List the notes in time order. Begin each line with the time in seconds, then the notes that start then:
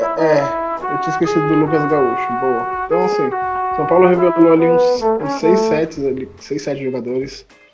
0.00 E4
0.18 D#4
0.38 E4
0.81 F#4
1.24 G#4
1.66 F#4
2.90 G#4
3.31 F#4
4.17 E4
4.57 B3
4.99 A3
5.20 C#4
5.41 A3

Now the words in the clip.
É, eu tinha esquecido do Lucas Gaúcho. Boa. Então, assim, São Paulo revelou ali uns, uns 6 sets, ali, 6, 7 jogadores.